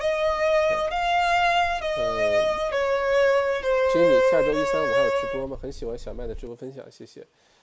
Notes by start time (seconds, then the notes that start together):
0.00 D#5
0.90 F5
1.81 D#5
2.71 C#5
3.62 C5
4.52 C#5